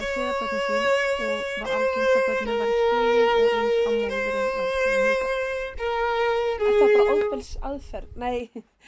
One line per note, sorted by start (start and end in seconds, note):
0.00 1.64 C#5
1.64 2.45 C5
2.45 4.09 A#4
4.09 5.73 C5
5.78 6.58 A#4
6.58 7.40 G#4